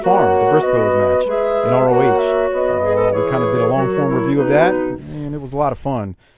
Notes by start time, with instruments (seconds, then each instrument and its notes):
0.00 bassoon A#3, clarinet F#4, horn C#5, flute F#5
0.60 bassoon B3, horn B4, flute D#5
1.25 bassoon G#3, clarinet G#4, flute E5
1.87 bassoon A#3, clarinet F#4, horn C#5, flute F#5
2.18 flute E5
2.52 bassoon B3, flute D#5
2.82 clarinet G#4, horn B4
2.95 clarinet A4
3.11 bassoon E3, clarinet G#4, flute C#5
3.74 bassoon F#3, clarinet F#4, horn A#4
4.06 clarinet E4
4.35 bassoon B2, clarinet D#4, horn F#4, flute B4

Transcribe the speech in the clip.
farm, the Briscoes match in ROH. Uh, we kind of did a long form review of that, and it was a lot of fun.